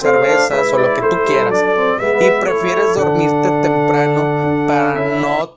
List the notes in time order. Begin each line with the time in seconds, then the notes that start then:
0.00 A3 C4 C5 F5
0.25 D4
0.50 G#3 E4 B4 E5
0.76 D5
1.01 A3 A4 C5
1.25 G3
1.47 F#3 D4 D5
1.75 C4
1.98 G#3 B3 B4 E5
2.46 A3 E4 A4 C#5
2.96 D3 D4 F#5
4.43 D4
4.94 C#4 E4 E5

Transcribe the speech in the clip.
cervezas o lo que tú quieras. Y prefieres dormirte temprano para no